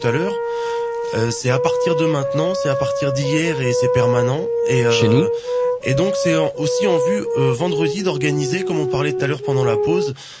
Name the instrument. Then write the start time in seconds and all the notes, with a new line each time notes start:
horn
0.00 A#4
1.45 B4
2.17 C#5
3.22 B4
3.43 A#4
3.61 B4
4.35 A#4
5.42 B4
5.80 C#5
6.54 B4
7.22 A#4
7.59 G#4
7.97 F#4
9.39 G#4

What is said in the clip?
à l'heure. Euh, c'est à partir de maintenant, c'est à partir d'hier et c'est permanent. Et, euh, Chez nous Et donc, c'est aussi en vue vendredi d'organiser, comme on parlait tout à l'heure pendant la pause,